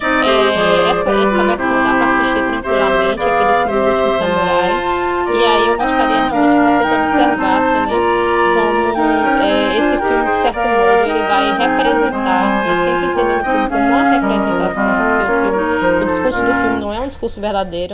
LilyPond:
<<
  \new Staff \with { instrumentName = "flute" } { \time 4/4 \tempo 4 = 114 dis''4 d''2 c''4~ | c''4 e''4 f''4 e''4 | a''2 ais''4 g''4 | f''4 g''4 a''4 ais''4~ |
ais''4 g''4 gis''4 g''4 | f''4 g''2 gis''4~ | gis''4 g''4 f''4 dis''4~ | dis''4 cis''4 c''4 ais'4 | }
  \new Staff \with { instrumentName = "oboe" } { \time 4/4 d''8 c''4. b'4 g'4~ | g'4 c''4 d''4 c''4~ | c''2 d''4 dis''4 | ais'2 c''4 d''4~ |
d''4 ais'4 c''4 ais'8 c''8 | d''4 dis''4 gis'8 ais'8 c''4~ | c''4 cis''8 dis''8 gis'4 ais'4 | f'4. ais'4 a'8 f'4 | }
  \new Staff \with { instrumentName = "clarinet" } { \time 4/4 dis'8 g'8 gis'4 g'8 f'8 e'4~ | e'4 g'4 gis'4 g'4 | f'2. dis'4 | d'4 dis'2 f'4~ |
f'4 dis'4. f'8 g'8 gis'8 | ais'2 dis'4 c'4 | f'4. dis'8 cis'2 | c'4 cis'8 dis'4. cis'4 | }
  \new Staff \with { instrumentName = "bassoon" } { \time 4/4 c'4 f4 g4 c4~ | c4 c'4 b4 c'4 | f4 f'4 ais4 c'4 | d'4 dis'8 d'8 c'4 ais4~ |
ais4 dis'8 cis'8 c'8 d'8 dis'4 | ais4 dis'8 cis'8 c'8 ais8 gis8 g8 | f4 ais8 c'8 cis'4 g8 f8 | g8 a8 ais4 f4 ais,4 | }
>>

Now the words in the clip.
É, essa, essa versão dá para assistir tranquilamente aqui do filme Último Samurai. E aí eu gostaria realmente que vocês observassem, né? como é, esse filme, de certo modo, ele vai representar, né, sempre entendendo o filme como uma representação, porque o filme, o discurso do filme não é um discurso verdadeiro,